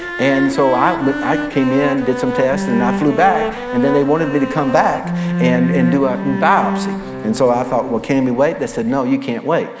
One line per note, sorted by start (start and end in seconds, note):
0.00 0.50 F4
0.53 1.00 E4
1.00 1.50 D4
1.53 1.98 C4
1.98 2.48 B3
2.51 3.01 G3
3.02 3.52 A3
3.52 4.02 B3
4.02 5.02 C4
5.03 6.00 F3
6.00 7.00 G3
7.01 8.01 C3